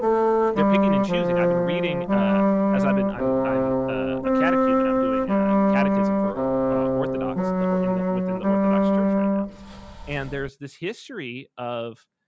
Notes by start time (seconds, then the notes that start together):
0.00 A3
0.54 G3
1.07 F3
2.07 G3
3.17 C3
4.22 C4
5.27 G3
6.34 C3
7.34 F#3
8.41 G3